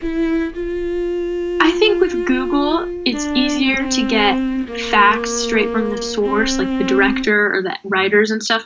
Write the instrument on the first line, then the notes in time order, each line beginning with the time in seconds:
viola
0.01 E4
0.54 F4
3.12 D4
3.63 C4
4.68 A#3
6.23 C4